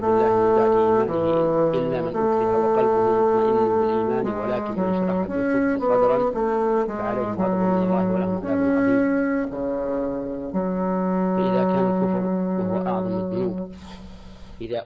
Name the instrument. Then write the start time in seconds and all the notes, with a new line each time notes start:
bassoon
0.00 A3
1.06 E3
2.12 A3
4.22 G#3
4.75 F#3
5.27 C#4
5.78 B3
6.33 A3
6.87 G#3
7.36 F#3
8.41 C#4
9.50 C#3
10.52 F#3